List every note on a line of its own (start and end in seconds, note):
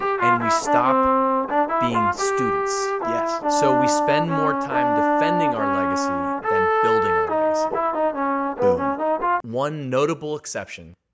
0.00 0.19 G4
0.19 0.40 F4
0.40 0.62 E4
0.65 0.84 D4
0.84 1.48 C4
1.49 1.68 D4
1.68 1.90 E4
1.93 2.14 F4
2.18 3.01 G4
3.01 3.42 E4
3.42 4.27 D4
4.27 4.69 C#4
4.72 5.57 D4
5.57 6.42 C#4
6.43 7.28 A4
7.28 7.71 D#4
7.74 7.93 E4
7.93 8.14 D#4
8.14 8.56 C#4
8.57 8.76 B3
8.76 8.98 C#4
8.98 9.19 D#4
9.21 9.40 F4